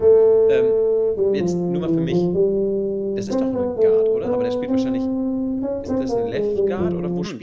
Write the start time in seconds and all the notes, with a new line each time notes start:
0.00 A3
1.16 G3
1.39 F3
1.83 E3
2.10 F3
2.33 G3
3.30 C4
3.52 B3
3.76 A3
4.24 B3
4.67 C4
5.61 C#4
5.88 C4
6.09 A#3
6.32 G#3
6.55 G3
6.78 F3